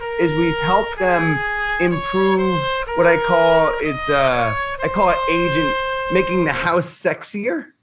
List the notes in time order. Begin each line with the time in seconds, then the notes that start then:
0.00 A#4
0.96 G#4
1.90 C#5
2.37 C5
2.87 A#4
3.84 D#5
4.31 C#5
4.78 C5